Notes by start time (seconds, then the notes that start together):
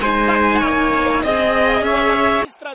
0.00 G#3 D#4 C5 G#5
0.60 A#3 C#5
1.23 C4 G#4 D#5
1.80 C#4 C#5 E5